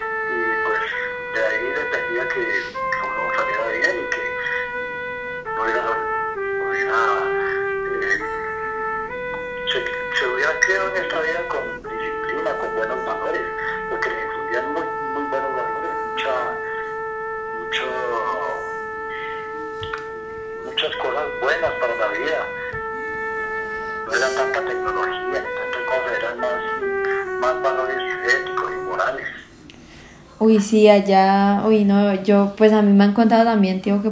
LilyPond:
\new Staff \with { instrumentName = "trumpet" } { \time 4/4 \tempo 4 = 66 a'4 b'2 c''4 | b'2 a'4 g'4~ | g'4 a'4 b'2~ | b'4 a'2.~ |
a'1~ | a'2. b'4~ | b'4 a'4. g'8 fis'4 | b'4 a'8 g'8 fis'2 | }